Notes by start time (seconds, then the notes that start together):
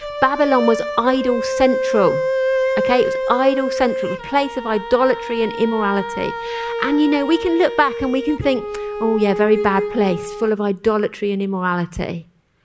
0.00 D5
1.04 C5
4.19 A#4
8.40 G#4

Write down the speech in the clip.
Babylon was idol central. Okay, it was idol central, a place of idolatry and immorality. And you know, we can look back and we can think, oh yeah, very bad place, full of idolatry and immorality.